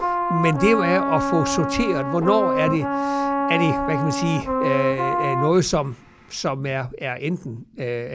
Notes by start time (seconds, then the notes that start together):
0.00 F4
0.54 C#4
2.23 C4
2.78 C#4
4.44 C4
4.97 F4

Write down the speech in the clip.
Men det er at få sorteret, hvornår er det, er det hvad kan man sige, øh, øh noget, som som er, er enten øh,